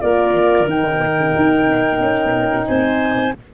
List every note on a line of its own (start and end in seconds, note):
0.00 0.65 A#3
0.00 0.66 F4
0.00 2.67 A#4
0.00 0.67 D5
0.65 1.32 D#3
0.65 3.33 D#4
0.65 2.66 G5
1.35 2.00 D#4
2.00 2.67 C#4
2.66 3.34 C4
2.66 3.33 C5
2.66 3.33 G#5